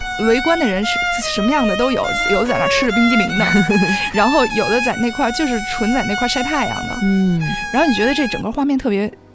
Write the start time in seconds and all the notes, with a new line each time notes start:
0.00 F#5
0.81 F5
1.21 D#5
2.03 F5
2.47 C#5
2.88 F5
3.28 F#5
3.69 G#5
4.14 A5
4.50 G#5
4.92 F#5
7.40 G#5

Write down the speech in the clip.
围观的人是什么样的都有，有的在那吃着冰激凌的，然后有的在那块就是纯在那块晒太阳的。嗯，然后你觉得这整个画面特别